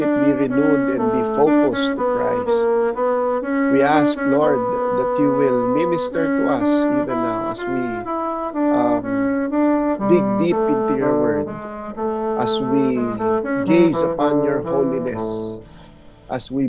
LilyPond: \new Staff \with { instrumentName = "bassoon" } { \time 4/4 \tempo 4 = 123 d'4 cis'4 a4 d'8 cis'8 | b4 ais4 b4 cis'4 | d'8 cis'8 b2.~ | b8 cis'4 d'4 e'4 f'8~ |
f'8 e'4 d'4 cis'4 d'8~ | d'8 g4 a4 d4 gis8~ | gis8 a2 gis8 a8 cis'8 | fis8 e8 d4 e4 a,4 | }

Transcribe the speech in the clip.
it be renewed and be focused to Christ. We ask, Lord, that you will minister to us even now as we um, dig deep into your word, as we gaze upon your holiness, as we